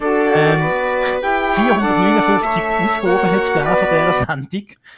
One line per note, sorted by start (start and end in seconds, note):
0.00 0.58 D4
0.00 1.20 F#4
0.00 0.59 A4
0.00 1.21 D5
0.59 1.22 B3
0.59 1.50 B4
1.20 1.82 E4
1.20 1.79 G4
1.20 1.78 G5
1.53 1.82 C#5
1.78 2.42 D4
1.78 3.00 A4
1.78 2.43 D5
1.78 2.39 F#5
2.41 3.03 A3
2.41 3.61 C#5
2.41 3.02 E5
3.03 3.64 A#3
3.03 4.24 F#4
3.03 3.65 F#5
3.61 4.24 B3
3.61 4.22 B4
3.61 4.24 D5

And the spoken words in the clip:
Ähm, 459 Ausgaben hat es von dieser Sendung.